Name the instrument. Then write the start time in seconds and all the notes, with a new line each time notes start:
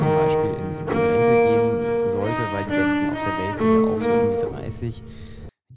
double bass
0.00 D#3
0.92 A#3
2.24 D#4
2.69 D4
3.13 D#4
3.59 A3
4.01 A#3